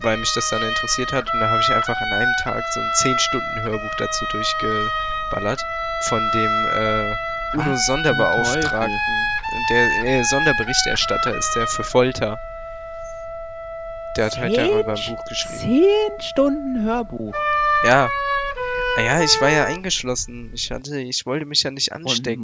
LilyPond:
\new Staff \with { instrumentName = "oboe" } { \time 4/4 \tempo 4 = 97 dis''2 e''4 fis''4 | e''2 dis''2~ | dis''4 e''2.~ | e''16 fis''2 gis''4 a''8.~ |
a''16 gis''4 fis''8 e''8 dis''4 e''8.~ | e''1~ | e''1 | d''4 cis''4 b'4 a'4 | }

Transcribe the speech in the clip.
weil mich das dann interessiert hat und da habe ich einfach an einem Tag so ein 10-Stunden-Hörbuch dazu durchgeballert von dem äh, UNO-Sonderbeauftragten. Der äh, Sonderberichterstatter ist der für Folter. Der hat halt darüber ein Zehn Buch geschrieben. Zehn Stunden Hörbuch. Ja, Ah ja, ich war ja eingeschlossen. Ich hatte, ich wollte mich ja nicht Und anstecken.